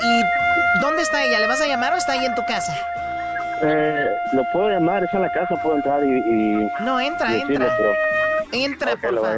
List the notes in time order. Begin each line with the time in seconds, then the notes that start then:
0.00 F5
0.84 D#5
1.67 F5
7.59 D#5